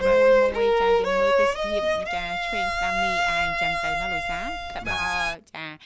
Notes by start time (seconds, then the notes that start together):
0.00 C5
0.54 A#4
1.04 C#5
1.54 D#5
2.05 F5
4.85 G#5